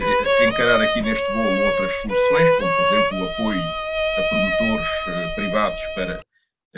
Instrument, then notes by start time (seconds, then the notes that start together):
violin
0.00 B4
0.24 C#5
0.50 D#5
1.03 C#5
2.09 B4
2.60 C#5
3.11 D#5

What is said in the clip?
encarar aqui neste bolo outras soluções, como por exemplo o apoio a promotores privados para,